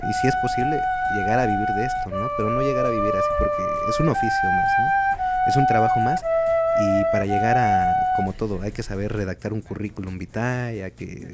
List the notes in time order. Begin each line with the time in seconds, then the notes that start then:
0.00 F#5
2.10 D5
4.12 G5
5.16 F#5
6.21 E5
7.26 F#5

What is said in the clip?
Y si es posible, llegar a vivir de esto, ¿no? Pero no llegar a vivir así porque es un oficio más, ¿no? Es un trabajo más y para llegar a, como todo, hay que saber redactar un currículum vitae, hay que